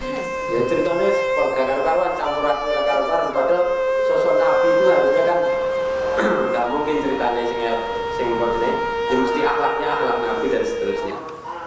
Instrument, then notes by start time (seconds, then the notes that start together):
violin
0.01 C5
2.25 D5
3.33 C5
6.64 A#4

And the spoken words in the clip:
Ya ceritanya kalau karuan campur aduk karuan padahal sosok Nabi itu harusnya kan nggak mungkin ceritanya sing sing ini ya mesti akhlaknya akhlak Nabi dan seterusnya